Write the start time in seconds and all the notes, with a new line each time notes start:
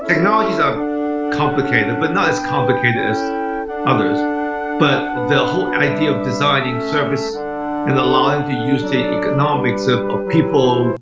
0.00 C#4 E4 A4 E5
0.73 D4 F#5
1.47 C#4
2.21 B3 B4 G5
2.93 C#4 E4 A4
3.66 D4 F#5
5.13 B3 B4
5.84 G3 E5
6.57 A3 C#4 A4
7.32 D3 D4 F#5
8.80 F#3 D5
9.51 G3 G4 B4
10.24 F#3 E4
10.62 E3 C5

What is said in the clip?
technologies are complicated, but not as complicated as others. But the whole idea of designing service and allowing to use the economics of, of people,